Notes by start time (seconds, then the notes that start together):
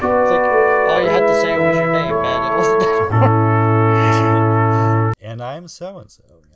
0.00 B3 F#4 B4 D5
0.50 A3
1.02 G#3 E4 E5
1.53 E3
2.06 A3 A4 C#5
3.09 A2 C#4 E4 A4